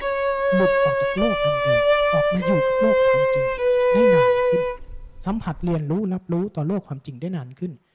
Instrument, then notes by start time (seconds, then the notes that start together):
violin
0.00 C#5
1.17 D5
2.40 C5
3.57 B4